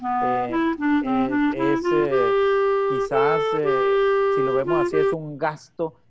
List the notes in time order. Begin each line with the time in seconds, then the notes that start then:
0.00 B3
0.49 E4
0.78 D4
1.02 C4
1.28 D4
1.56 E4
1.81 F4
2.08 G4
3.09 A4
3.63 G4
4.64 F4
4.90 G4